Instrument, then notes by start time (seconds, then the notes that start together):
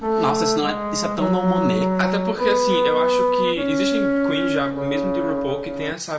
bassoon
0.00 A3
0.61 G#3
1.18 F#3
2.37 B3
3.55 C#4
4.74 C#3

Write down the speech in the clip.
nossa, isso, não é, isso é tão não Monet. Até porque, assim, eu acho que existem queens já, mesmo de RuPaul, que tem essa